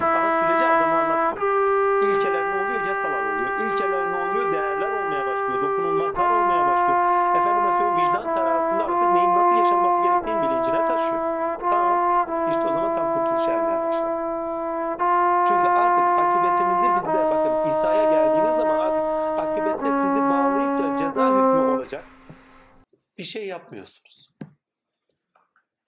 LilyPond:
\new Staff \with { instrumentName = "trombone" } { \time 4/4 \tempo 4 = 88 e'2 g'2~ | g'1~ | g'4 f'2. | e'4 f'2 e'4~ |
e'4 f'4 e'2~ | e'2 f'2~ | f'4 dis'2.~ | dis'4 cis'2 c'4 | }